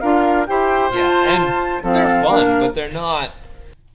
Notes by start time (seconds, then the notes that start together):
0.00 D4 F4 A#4 F5
0.46 E4 G4 C5 G5
0.90 F4 A5
1.82 F3 C4 A4 F5
2.27 A#3 D4 A#4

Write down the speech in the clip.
Yeah, and they're fun, but they're not.